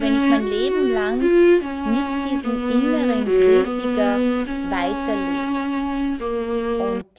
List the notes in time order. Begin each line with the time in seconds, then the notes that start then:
0.00 C#4
0.39 F#4
1.21 F4
1.60 C#4
2.44 B3
3.26 F#3
3.64 B3
4.46 C#4
6.19 A#3